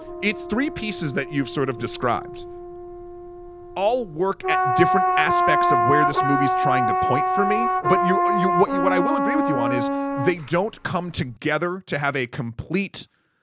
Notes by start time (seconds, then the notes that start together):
0.00 F4
4.43 F#4
5.26 F4
6.15 F#4
7.84 F4
8.66 C#4